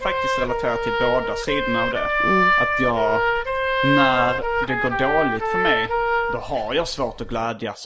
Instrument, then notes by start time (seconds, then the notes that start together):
oboe
0.00 C5
0.47 A#4
1.47 C5
1.94 D5
2.95 A#4
3.45 C5
4.42 A#4
4.67 G#4
4.90 G4
5.39 A4
5.88 A#4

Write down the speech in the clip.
faktiskt relatera till båda sidorna av det. Att jag, när det går dåligt för mig, då har jag svårt att glädjas